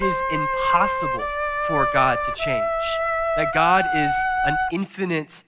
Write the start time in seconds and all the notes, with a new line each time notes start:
0.00 C5
1.18 D5
2.38 E5
3.52 F#5